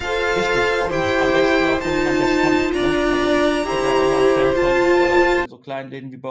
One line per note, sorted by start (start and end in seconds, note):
0.00 0.88 F4
0.00 0.90 A4
0.00 2.74 C5
0.00 0.89 F5
0.90 1.80 E4
0.90 1.81 G4
0.90 1.80 G5
1.80 2.72 D#4
1.80 3.64 F4
1.80 2.71 A5
2.73 3.64 D4
2.73 3.65 D5
2.73 4.55 A#5
3.64 4.55 E4
3.64 4.55 G4
3.64 5.45 C5
4.55 5.45 F4
4.55 5.45 A5